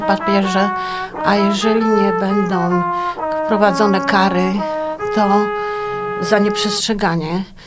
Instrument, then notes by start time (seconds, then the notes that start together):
trombone
0.00 D#4
0.20 E4
0.43 F#4
1.16 D#4
1.35 E4
1.60 G#4
1.80 A4
2.29 G#4
2.50 F#4
2.70 F4
3.19 D#4
3.64 C#4
4.58 D#4
4.98 G#4